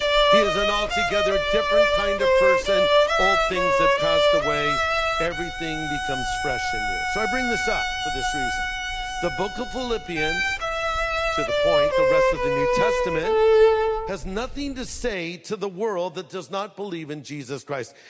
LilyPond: \new Staff \with { instrumentName = "violin" } { \time 4/4 \tempo 4 = 136 d''4 dis''4 f''8 dis''8 d''4~ | d''4 c''4 d''4 e''4 | cis''4 d''4 e''2 | fis''1~ |
fis''1~ | fis''2. g''4 | e''2 d''4 c''4 | b'2 a'2 | }